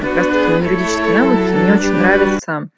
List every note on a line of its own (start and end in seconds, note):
0.00 0.62 B3
0.00 0.59 D4
0.00 0.32 F#4
0.00 0.63 B4
0.32 0.61 G#4
0.62 1.21 A3
0.62 1.53 E4
0.62 1.80 A4
0.62 1.22 C#5
1.21 1.80 F#3
1.21 1.79 A4
1.53 2.39 D4
1.79 2.39 G3
1.79 2.10 G4
1.79 2.38 B4
2.10 2.39 F#4